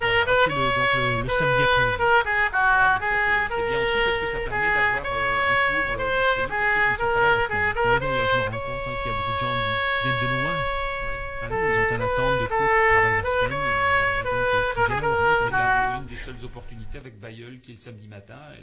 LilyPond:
\new Staff \with { instrumentName = "oboe" } { \time 4/4 \tempo 4 = 120 ais'8 b'8 cis''4. b'4. | ais'8 gis'8 fis'4 gis'4 ais'4~ | ais'4 gis'4 cis''2 | c''4 gis'4 ais'4 gis'8 ais'8 |
c''4 cis''2.~ | cis''2. a'4 | b'4 a'4. b'8 cis''4~ | cis''8 b'4 ais'16 gis'16 ais'4 fis'4 | }